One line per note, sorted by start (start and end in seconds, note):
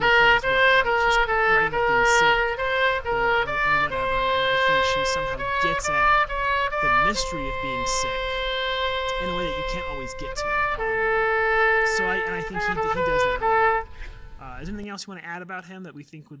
0.00 0.40 A#4
0.43 0.84 C5
0.84 1.27 A#4
1.27 1.70 A4
1.71 2.57 A#4
2.57 3.01 C5
3.04 3.46 A#4
3.46 3.89 D5
3.90 5.38 C5
5.38 5.81 C#5
5.83 6.26 D5
6.28 6.70 C#5
6.70 7.13 D5
7.14 10.35 C5
10.35 10.78 D5
10.78 12.50 A4
12.53 12.75 G#4
12.75 12.95 A4
12.95 13.38 B4
13.40 13.83 A4